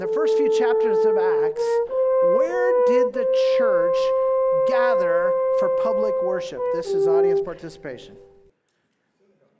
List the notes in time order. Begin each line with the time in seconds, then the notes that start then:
0.00 A4
1.55 A#4
1.89 C5
2.49 B4
3.13 C5
6.56 B4
6.84 G4